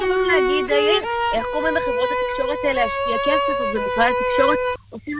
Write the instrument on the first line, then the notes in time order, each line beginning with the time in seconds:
violin
0.00 F#4
0.69 G#4
1.02 A#4
1.38 B4
2.74 C#5
3.75 B4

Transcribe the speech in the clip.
לבוא ולהגיד, uh, יאיר, איך קוראים לחברות התקשורת uh, להשקיע כסף? אז במשרד התקשורת עושים